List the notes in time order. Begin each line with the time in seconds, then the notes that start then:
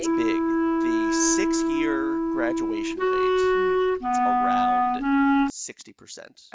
0.00 E4
2.97 F#4
4.00 B3
4.99 C#4